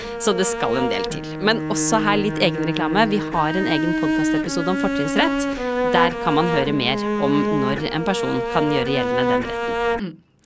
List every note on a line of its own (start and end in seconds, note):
0.00 1.10 A#3
1.10 3.32 D#3
3.33 4.44 D#4
4.46 5.57 C#4
5.57 6.10 B3
6.10 6.65 A#3
6.65 7.76 G#3
7.78 8.86 A#3
8.86 9.41 B3
9.42 9.98 A#3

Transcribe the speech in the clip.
Så det skal en del til. Men også her litt egenreklame. Vi har en egen podkastepisode om fortrinnsrett. Der kan man høre mer om når en person kan gjøre gjeldende den retten. Mm.